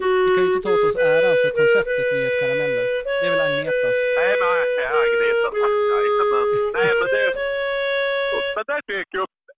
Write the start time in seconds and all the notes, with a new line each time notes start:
0.00 F#4
0.63 G#4
0.94 B4
1.54 A#4
1.85 B4
3.05 C#5
3.65 B4
4.89 A#4
5.51 G#4
6.73 A#4
7.04 C5
7.35 C#5